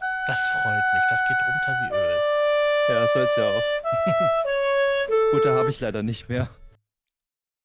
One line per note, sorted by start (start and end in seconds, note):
0.00 1.90 F#5
1.90 3.81 D5
3.83 4.44 E5
4.44 5.08 C#5
5.09 5.72 A4